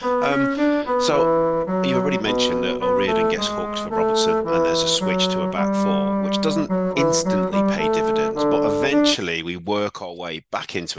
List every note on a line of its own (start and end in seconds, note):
0.01 0.29 B3
0.29 0.57 C#4
0.57 0.84 D4
0.85 1.10 B3
1.10 1.66 E3
1.66 2.21 F#3
2.24 2.79 B2
2.79 3.06 B3
3.06 3.33 A3
3.36 3.89 G#3
3.89 4.43 A3
4.43 4.99 E3
4.99 5.55 F#3
5.55 6.66 G3
6.68 6.94 F#3
6.94 7.22 E3
7.24 7.51 F#3
7.51 7.77 G3
7.77 8.33 A3
8.34 8.90 D3
8.90 9.15 D4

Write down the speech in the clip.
Um, so you've already mentioned that O'Riordan gets hooked for Robertson, and there's a switch to a back four, which doesn't instantly pay dividends, but eventually we work our way back into